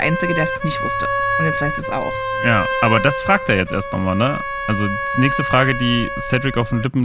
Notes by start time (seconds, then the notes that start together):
0.00 C5
0.59 C#5
1.81 C5
3.66 C#5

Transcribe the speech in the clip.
Einzige, der es nicht wusste. Und jetzt weißt du es auch. Ja, aber das fragt er jetzt erst nochmal, ne? Also die nächste Frage, die Cedric auf den Lippen